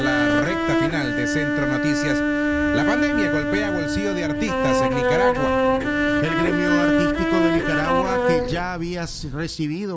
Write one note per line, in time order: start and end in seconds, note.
0.00 0.45 D4
0.45 0.90 E4
0.91 4.47 D4
4.47 4.92 C4
4.92 5.35 B3
5.35 5.80 C4
5.84 6.24 D4
6.24 6.47 E4
6.48 7.14 D4
7.14 7.59 E4
7.62 7.84 D4
7.85 8.05 C4
8.05 8.50 B3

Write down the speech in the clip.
la recta final de Centro Noticias. La pandemia golpea bolsillo de artistas en Nicaragua. El gremio artístico de Nicaragua, que ya había recibido